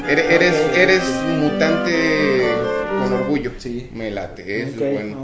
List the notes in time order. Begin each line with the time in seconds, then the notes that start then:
0.00 B3 D4 G#4 F5
0.24 G4
0.95 C4 D#5
1.41 G3 B3 D5
1.68 F4
1.89 G#3 C4 D#4 C5
2.13 G3 A#3
2.38 F#3 A3 D4 D5
2.61 C5
2.86 G3 A#4
3.10 C5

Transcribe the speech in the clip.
Eres, eres, ok. mutante con orgullo. Sí. Me late, es bueno.